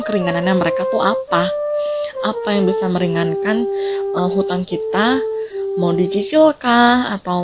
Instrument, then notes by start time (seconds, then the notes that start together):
horn
0.00 D#5
0.21 C#5
0.42 C5
1.27 D5
2.13 C5
2.32 A#4
2.52 A4
2.96 G4
4.69 A4
5.50 G4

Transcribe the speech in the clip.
keringanannya mereka tuh apa? Apa yang bisa meringankan uh, hutang kita? Mau dicicil kah? Atau